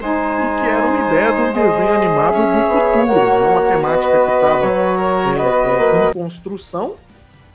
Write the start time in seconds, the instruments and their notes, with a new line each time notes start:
0.00 bassoon G#3, saxophone D#4, violin C5, flute G#5
1.52 saxophone G#4, flute D#5
2.27 bassoon C#4, flute E5
2.33 violin C#5
2.67 bassoon B3
3.05 bassoon A#3, saxophone F#4, flute F#5
3.83 bassoon B3, violin B4, flute D#5
4.61 bassoon F#3, flute C#5
4.97 violin A#4
5.37 bassoon B3, violin B4, flute D#5
5.77 bassoon A#3